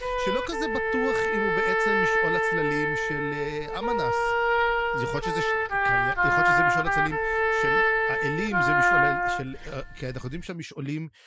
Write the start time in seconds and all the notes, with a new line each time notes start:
0.00 B4
0.51 A4
3.80 A#4
5.21 A4
5.69 G4
6.15 F4
6.84 G4
7.11 A4
8.51 F4